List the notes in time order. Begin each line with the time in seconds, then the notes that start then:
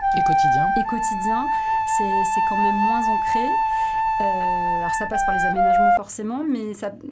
0.00 G5
0.84 A5
5.11 G5
5.54 F5